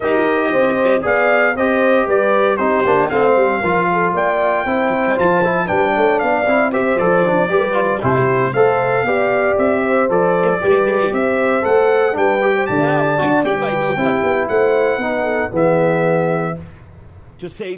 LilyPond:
<<
  \new Staff \with { instrumentName = "trumpet" } { \time 4/4 \tempo 4 = 116 dis''2 f''4 dis''4 | d''4 c''4 f''2 | g''2 a''4 g''4 | f''4 e''8 d''2 c''8~ |
c''8 f''2 e''4 d''8~ | d''4. e''4 fis''4 g''8~ | g''8 a''4. g''2 | fis''2 e''2 | }
  \new Staff \with { instrumentName = "horn" } { \time 4/4 ais'4 c''4 d''4 c''4 | b'4 g'4 c''4 ais'8 a'8 | d''4 c''2 b'8 cis''8 | d''4 c''4. b'4 g'8~ |
g'8 c''4 d''4. c''4~ | c''8 b'4 c''2 b'8~ | b'16 c''16 d''4.~ d''16 b'8. g'4 | c''4 b'8 a'8 gis'2 | }
  \new Staff \with { instrumentName = "trombone" } { \time 4/4 g'2 gis'4 g'4~ | g'4 dis'8 d'8 c'4 f'4~ | f'4 e'4 f'8 e'8 d'4~ | d'8 e'8 g'8 a'8 d'8 g'8 f'8 e'8~ |
e'8 a'4 g'2 a'8~ | a'8 g'2 a'4 d'8 | g'4. fis'8 g'4 e'4~ | e'4 dis'4 b2 | }
  \new Staff \with { instrumentName = "tuba" } { \time 4/4 dis'4 c'4 b4 c'4 | g4 c'8 ais8 a8 g8 f4 | ais4 c'4 f4 g8 a8 | b8 c'4 f4 g4 c8~ |
c8 a4 b4 c'4 f8~ | f8 g4 c'4 a4 g8~ | g8 d4 d'8 g4 c'8 b8 | a4 b4 e2 | }
>>